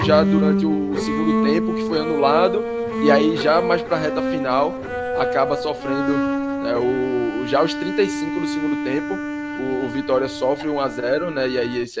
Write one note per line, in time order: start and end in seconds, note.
0.00 0.96 G3
0.98 1.94 A3
1.95 2.90 A#3
2.90 3.39 A3
3.40 3.87 A#3
3.87 4.84 C4
4.85 5.79 B3
5.79 6.76 C#4
6.78 11.84 D4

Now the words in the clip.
já durante o, o, segundo tempo, que foi anulado, e aí já mais para a reta final acaba sofrendo né, o, já os 35 do segundo tempo, o, o, Vitória sofre 1 a 0 né, e aí esse